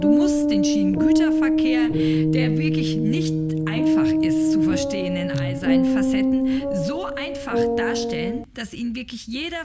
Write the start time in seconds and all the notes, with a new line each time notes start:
0.00 D4
0.95 D#4
1.90 D#3
3.75 D#4
4.70 C#4
5.64 C4
6.58 C#4
7.50 A#3